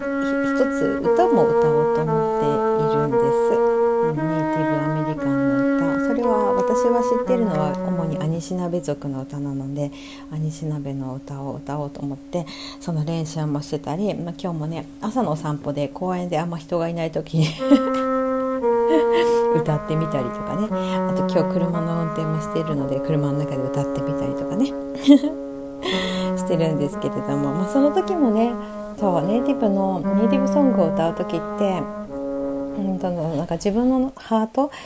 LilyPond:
\new Staff \with { instrumentName = "bassoon" } { \time 4/4 \tempo 4 = 58 cis'4 ais4 a4 ais4 | dis'4 cis'4 b4 fis4 | cis'1~ | cis'1~ |
cis'4 c'4 ais4 gis4 | fis4 gis4 cis2~ | cis4 fis4 gis2 | cis4 g4 gis4 cis4 | }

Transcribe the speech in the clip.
一つ歌も歌おうと思っているんです。ネイティブアメリカンの歌。それは私は知ってるのは主にアニシナベ族の歌なのでアニシナベの歌を歌おうと思ってその練習もしてたり、まあ、今日もね朝のお散歩で公園であんま人がいない時に歌ってみたりとかね。あと今日車の運転もしているので車の中で歌ってみたりとかね。してるんですけれども、まあ、その時もねそうネイティブのネイティブソングを歌う時ってうんとなんか自分のハート